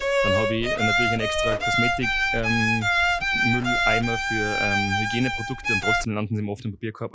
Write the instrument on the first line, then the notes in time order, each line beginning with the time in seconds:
violin
0.00 C#5
0.63 D#5
0.78 F5
1.19 D#5
1.60 F5
2.02 G5
2.43 G#5
2.81 F5
3.20 G5
3.64 F5
4.02 G5
5.63 G#5
5.82 F5